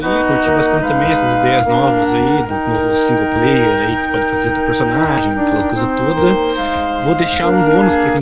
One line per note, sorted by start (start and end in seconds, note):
0.00 0.42 B3
0.00 1.64 D#4
0.00 0.81 F#4
0.00 0.83 D#5
0.42 0.81 A#3
0.81 1.64 G#3
0.81 1.63 B4
0.81 2.05 F5
1.64 2.46 A#3
1.64 2.45 D4
1.64 5.75 A#4
2.05 2.46 F#5
2.45 4.92 D#3
2.45 7.38 D#4
2.45 6.56 G5
4.92 5.34 D#4
5.35 5.75 D4
5.75 6.15 C4
5.75 7.39 C5
6.15 6.56 A#3
6.56 7.40 G#3
6.56 8.20 F5
7.40 8.20 A#3
7.40 8.20 D4
7.40 7.80 A#4
7.80 8.20 G#4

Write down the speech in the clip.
aí, curti bastante também essas ideias novas aí, do novo single player aí, que você pode fazer outro personagem, aquela coisa toda. Vou deixar um bônus pra quem